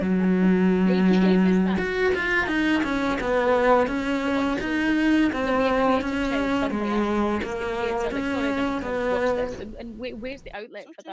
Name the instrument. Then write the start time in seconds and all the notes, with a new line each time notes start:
cello
0.00 F#3
1.78 F#4
2.14 F4
2.47 D#4
2.83 C#4
3.20 B3
3.86 C#4
4.60 D#4
5.32 C4
6.01 C#4
6.70 G#3
7.42 A#3
8.11 C#4
8.81 B3